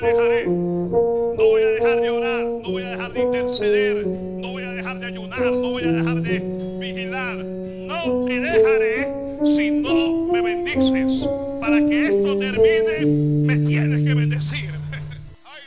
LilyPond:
\new Staff \with { instrumentName = "tuba" } { \time 4/4 \tempo 4 = 134 ais4 f4 ais4 a4 | ais2 fis4 b4 | gis4 fis2. | b4 e4 fis2~ |
fis2 b4 a4 | cis'4 d'4 e'4 f'4 | c'4 cis'4 d'4 g4 | a4 d2. | }